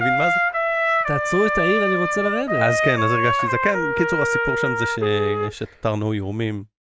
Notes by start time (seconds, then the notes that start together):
0.00 F5
0.53 E5
1.04 D5
2.47 D#5
2.96 C#5
3.47 C5
3.73 A#4
5.01 G#4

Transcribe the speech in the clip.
אבין מה זה. תעצרו את העיר, אני רוצה לרדת. אז כן, אז הרגשתי זקן. קיצור, הסיפור שם זה שיש את אתר נו יורמים,